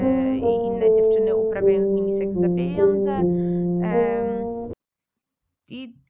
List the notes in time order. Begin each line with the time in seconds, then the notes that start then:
0.00 C4
0.42 A#3
0.79 A3
1.59 G3
2.34 F3
2.76 G3
3.17 F3
3.91 A#3